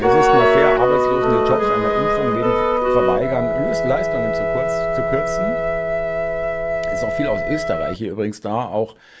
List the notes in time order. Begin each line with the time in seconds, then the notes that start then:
0.00 A#3 F#4 C#5 F#5
0.38 E5
0.78 B3 B4 D#5
1.21 A3
1.56 G#3 G#4
2.39 B3 A4
2.81 F#4
3.19 E3 G#4 E5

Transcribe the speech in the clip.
Es ist nur fair, Arbeitslosen die Jobs einer Impfung wegen Verweigern Leistungen zu, kurz, zu kürzen. Ist auch viel aus Österreich hier übrigens da, auch